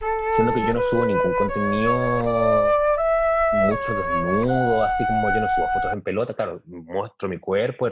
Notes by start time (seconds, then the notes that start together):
0.01 A4
0.75 B4
1.48 C#5
2.24 D5
2.97 E5
3.70 C#5
4.47 F#5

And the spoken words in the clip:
Siendo que yo no subo ningún contenido mucho desnudo, así como yo no subo fotos en pelota, claro, muestro mi cuerpo de